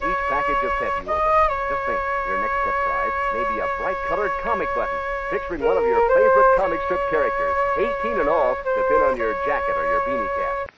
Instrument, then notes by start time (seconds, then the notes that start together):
flute
0.00 C#5
1.06 D#5
1.48 C#5
5.60 A#4
6.08 C5
6.61 C#5
8.64 C5
9.18 C#5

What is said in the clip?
each package of Pep you open. Just think, your next Pep prize may be a bright colored comic button. picturing one of your favorite comic strip characters, 18 in all, to pin on your jacket or your beanie cap.